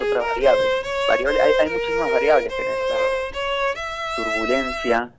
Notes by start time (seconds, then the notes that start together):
0.00 G#4
0.20 A#4
0.42 C5
0.83 C#5
1.26 C5
1.65 A#4
2.48 C5
3.33 C#5
3.75 E5